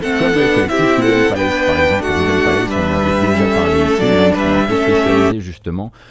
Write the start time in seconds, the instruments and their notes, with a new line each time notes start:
0.00 cello A3, viola C4, violin A4 F#5
0.33 cello B3, viola D4
0.68 cello C4, viola E4, violin G4 E5
1.01 violin A4 F#5
1.32 cello B3, viola D4, violin B4 G5
1.99 cello A3, violin F#4 F#5
2.65 cello G3, violin B4 E5
3.31 viola C#4, violin A4
3.65 cello A3
3.98 cello F#3, viola D4, violin D5
4.32 cello G3, violin B4 E5
4.68 cello A3, viola C#4, violin A4
5.03 violin G4